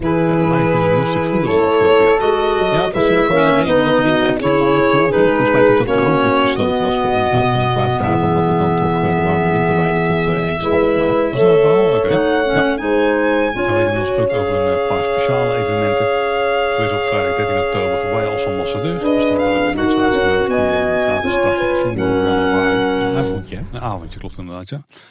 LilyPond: <<
  \new Staff \with { instrumentName = "violin" } { \time 4/4 \tempo 4 = 82 b'2 cis''4 dis''4 | e''4 dis''4 cis''4 b'4 | cis''4 dis''2 e''4~ | e''1~ |
e''8 fis''4 gis''2 f''8~ | f''1~ | f''2 dis''8 f''8 fis''4 | gis''2 fis''2 | }
  \new Staff \with { instrumentName = "horn" } { \time 4/4 gis'2 a'2 | b'8 cis''8 b'8 fis'8 gis'2 | fis'2. gis'4~ | gis'2~ gis'8 b'4 cis''8~ |
cis''4. c''4 cis''4.~ | cis''1~ | cis''2 b'4 ais'4 | dis''4 cis''8 b'8 ais'2 | }
  \new Staff \with { instrumentName = "clarinet" } { \time 4/4 e'2. fis'4 | e'8 cis'8 dis'4 e'4 dis'4 | cis'4 b2.~ | b2~ b8 e'4 a'8~ |
a'8 dis'8 cis'8 dis'4 f'8 fis'8 gis'8~ | gis'1~ | gis'2. fis'4~ | fis'4 f'4 cis'2 | }
  \new Staff \with { instrumentName = "tuba" } { \time 4/4 e2 a4 gis8 fis8 | gis8 ais8 b4 cis'4 gis4 | ais4 b4 b,4 e4~ | e2~ e8 gis4 a8~ |
a4. gis4 cis'4.~ | cis'1~ | cis'2 d'4 dis'8 cis'8 | b4 cis'4 fis2 | }
>>